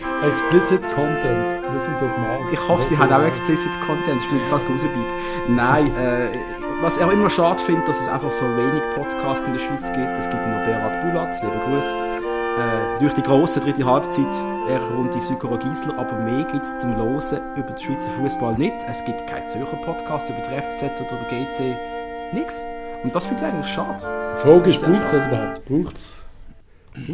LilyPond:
<<
  \new Staff \with { instrumentName = "flute" } { \time 4/4 \tempo 4 = 75 c''4 f''4 g''4 a''4~ | a''1~ | a''16 ais''4 a''4 g''4.~ g''16~ | g''16 f''2. g''8.~ |
g''4~ g''16 a''2 g''8.~ | g''2~ g''16 a''8 g''8 f''8.~ | f''1~ | f''4 g''4 d''4 e''4 | }
  \new Staff \with { instrumentName = "oboe" } { \time 4/4 g'4 a'4 c''2~ | c''1~ | c''16 d''4 a'4 d''4 c''8 g'16~ | g'16 a'2 c''4 d''8.~ |
d''16 c''2.~ c''8.~ | c''2.~ c''16 ais'8.~ | ais'1~ | ais'2 f'4 g'4 | }
  \new Staff \with { instrumentName = "clarinet" } { \time 4/4 e'4 f'4. e'8 f'4~ | f'1~ | f'2.~ f'16 e'8.~ | e'16 c'2 f'4.~ f'16~ |
f'16 e'4 f'2 e'8.~ | e'2~ e'16 dis'4 d'8.~ | d'1~ | d'2. cis'4 | }
  \new Staff \with { instrumentName = "bassoon" } { \time 4/4 c'8 ais8 a8 f8 c'4 f4~ | f2.~ f16 f'8.~ | f'16 d'4 c'4 ais4 c'8.~ | c'16 f2 a4 ais8.~ |
ais16 c'4 f8 g8 a8 f8 c'8.~ | c'2~ c'16 f4 ais8.~ | ais1~ | ais4 g4 a2 | }
>>